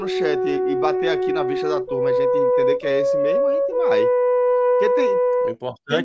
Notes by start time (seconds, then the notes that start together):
0.00 F#4
1.87 B4
2.81 C#5
3.70 B4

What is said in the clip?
no chat e bater aqui na vista da turma, a gente entender que é esse mesmo, a gente vai. Porque tem, tem